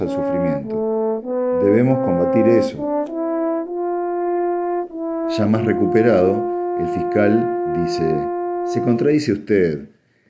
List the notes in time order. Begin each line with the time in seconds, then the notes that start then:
0.00 C#4
0.62 A3
1.22 B3
1.81 C4
2.76 D4
3.07 E4
3.66 F4
4.89 E4
5.52 F4